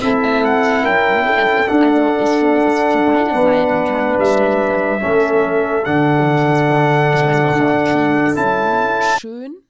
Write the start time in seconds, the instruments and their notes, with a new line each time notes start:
0.00 tuba C4, trombone E4, horn A4, trumpet E5
0.43 trumpet F#5
0.82 tuba C#4, horn A#4, trumpet G5
1.26 horn A4
1.68 trombone D4, tuba D4, trumpet F#5
3.33 tuba B3, horn B4
4.17 tuba G3, trumpet E5
4.99 tuba A3, trombone C#4, horn A4
5.84 tuba D3, trombone D4, trumpet F#5
7.52 tuba D4
8.34 tuba C#4, trombone E4, trumpet A5